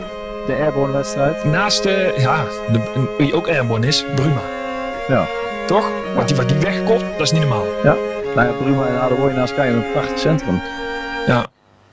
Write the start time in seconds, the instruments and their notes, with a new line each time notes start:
0.00 cello G#3, viola G#4, violin C5 D#5
3.84 cello C#4, violin C#5 F5
4.38 cello C4
4.92 cello A#3, viola A#4
5.49 cello G#3
6.03 cello F#3, violin D#5
7.10 cello G#3, viola G#4, violin C5
8.22 cello C#3, violin C#5 F5
9.30 cello C#4, viola C#4, violin G#4
9.86 cello C4
10.38 cello A#3, violin A#4 G5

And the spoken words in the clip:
De Airborne wedstrijd. Naast de, ja, de, een- wie ook airborne is, Bruma. Ja. Toch? Wat, die, wat die wegkopt, dat is niet normaal. Nou ja, Bruma en Adewoy naast elkaar in een prachtig centrum. Ja.